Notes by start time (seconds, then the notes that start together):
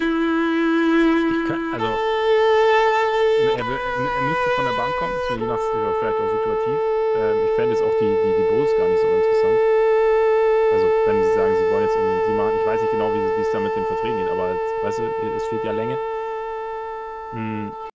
0.00 E4
1.78 A4
3.58 B4
5.39 A4